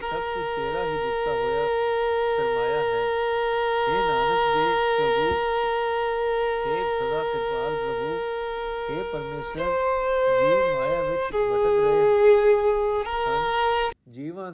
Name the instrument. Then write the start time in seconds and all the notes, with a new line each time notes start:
violin
0.00 A#4
9.57 C5
11.31 G#4
13.05 A#4